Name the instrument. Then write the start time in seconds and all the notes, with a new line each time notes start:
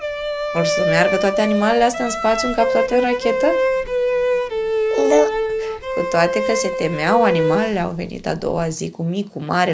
violin
0.00 D5
1.92 E5
2.57 C5
2.88 B4
3.20 C5
3.87 B4
4.49 A4
5.81 C5
7.06 B4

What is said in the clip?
Or să meargă toate animalele astea în spațiu în cap toate în rachetă? Nu. Cu toate că se temeau, animalele au venit a doua zi cu mic, cu mare,